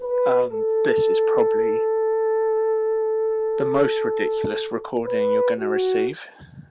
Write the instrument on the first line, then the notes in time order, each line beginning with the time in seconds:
horn
0.00 B4
0.50 A4
5.04 B4
5.57 F#4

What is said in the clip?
Um, this is probably the most ridiculous recording you're going to receive.